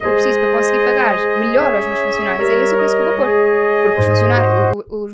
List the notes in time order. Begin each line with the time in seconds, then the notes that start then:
0.00 G#3 G#4 C5 D#5
1.58 C#4 C#5 E5
2.37 G3 A#4
2.78 D#5
3.14 G#3 G#4
3.96 G#2 C5
4.35 F#4